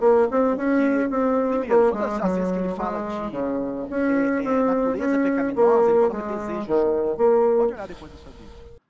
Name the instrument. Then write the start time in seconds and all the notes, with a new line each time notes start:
bassoon
0.00 A#3
0.31 C4
0.56 C#4
1.09 C4
1.68 A#3
1.92 G#3
2.21 F#3
2.76 G#3
3.31 C#3
3.89 C#4
4.44 C4
4.97 C#4
5.55 A#3
6.11 G#3
6.66 D#3
7.17 A#3